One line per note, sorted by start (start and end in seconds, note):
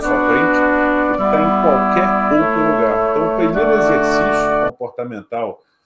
0.00 1.17 B3
0.00 1.19 D4
0.00 1.17 F#4
0.00 2.35 D5
1.17 2.35 G3
1.17 2.35 B3
1.17 3.52 E4
2.35 4.70 A3
2.35 3.52 A3
2.35 3.54 C#5
3.52 4.70 D3
3.52 4.70 F#4
3.52 4.70 D5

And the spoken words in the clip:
sua frente, ele está em qualquer outro lugar. Então, o primeiro exercício comportamental